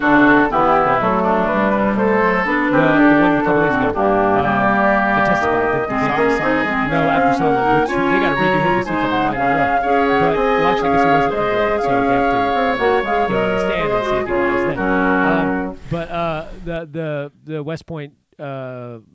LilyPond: <<
  \new Staff \with { instrumentName = "flute" } { \time 4/4 \tempo 4 = 122 a'4 g'4 a'4 b'4 | c''4 b'4 a'2 | g'4 d''2 dis''4~ | dis''2 f''4 fis''4 |
gis''4 ais''4 gis''8 fis''8 f''4~ | f''8 fis''8 gis''4 f''4 dis''4 | f''2 fis''8 f''8 dis''4~ | dis''4 cis''4 ais'2 | }
  \new Staff \with { instrumentName = "oboe" } { \time 4/4 fis'4 e'4. d'4. | a'4. g'4. fis'4 | d'4 g'2. | gis'2. ais'4 |
cis''2 c''4 gis'4 | cis''4 dis''4 cis''4 c''4 | cis''1 | c''4 gis'4 fis'2 | }
  \new Staff \with { instrumentName = "clarinet" } { \time 4/4 d'4 b4 a4. g8~ | g8 fis8 d'2~ d'8 c'8 | ais1 | c'8 cis'8 dis'8 c'8 cis'4. dis'8 |
f'4 fis'8 f'8 dis'4 cis'4 | gis'1~ | gis'2 fis'8 gis'8 ais'4 | gis'8 fis'8 f'4 cis'2 | }
  \new Staff \with { instrumentName = "bassoon" } { \time 4/4 d4 e4 fis4 g4 | a4 b8 c'8 d'4 d4 | g,4 g2 dis4 | gis8 ais8 c'8 gis8 cis'8 c'8 ais4 |
cis'4 fis4 gis4 cis4 | cis'4 c'4 cis'4 gis4 | cis'4. c'8 ais8 gis8 fis4 | gis4 cis4 fis2 | }
>>